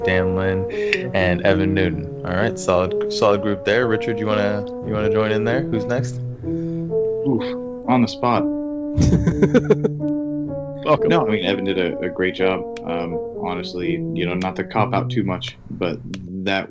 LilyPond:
\new Staff \with { instrumentName = "tuba" } { \time 4/4 \tempo 4 = 126 ais4. gis8 fis8 f8 dis4 | cis4 fis4 gis4 cis'4 | ais4 b4. a8 gis8 e8 | b8 b,4 e4 a4 b8~ |
b8 cis'4 d'2 d8~ | d4 d'4 cis'4 a4 | b4 cis'4 ais4 b8 ais8 | gis8 fis8 e4 fis4 b,4 | }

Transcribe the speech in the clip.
Dan Lynn, Yeah. and Evan Newton. All right. Solid solid group there. Richard, you wanna you wanna join in there? Who's next? Oof, on the spot. welcome No, I mean Evan did a, a great job. Um, honestly, you know, not to cop out too much, but that